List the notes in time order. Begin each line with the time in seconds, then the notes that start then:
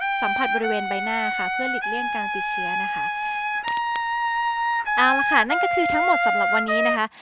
0.00 G5
0.63 F#5
1.81 G#5
3.63 A#5
4.85 G#5
5.48 F5
6.67 D#5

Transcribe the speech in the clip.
สัมผัสบริเวณใบหน้าค่ะ เพื่อหลีกเลี่ยงการติดเชื้อนะคะเอาละค่ะ นั่นก็คือทั้งหมดสำหรับวันนี้นะคะ